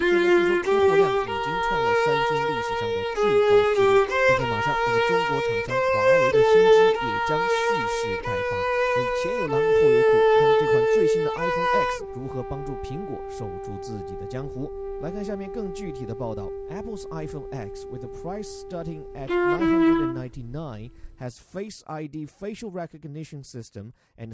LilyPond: \new Staff \with { instrumentName = "violin" } { \time 4/4 \tempo 4 = 95 f'4 g'4 ais'2~ | ais'4 gis'4 g'8 c''8 ais'4~ | ais'4 c''4 a'4 ais'4~ | ais'4 b'2 a'4~ |
a'2 b'4 g'4~ | g'1~ | g'1~ | g'2~ g'8 f'8 e'4 | }